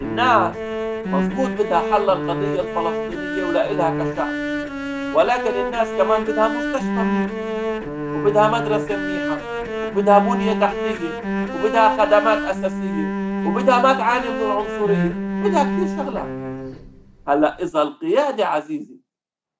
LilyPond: \new Staff \with { instrumentName = "cello" } { \time 4/4 \tempo 4 = 115 a,4 a4 fis8 g8 a4 | d4 a4 d'4 d4 | d'4 cis'4 b4 a4 | d'4 g4 a4 d4~ |
d4 d'4 ais8 a8 g4~ | g8 a8 ais8 g8 c'4 d'4 | g2. c'4 | a8 f8 g2 c4 | }